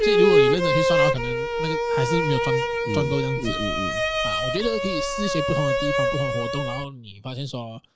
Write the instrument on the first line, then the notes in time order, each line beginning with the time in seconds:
violin
0.00 G#4
0.58 C5
1.16 A#4
3.44 D#5
4.60 C#5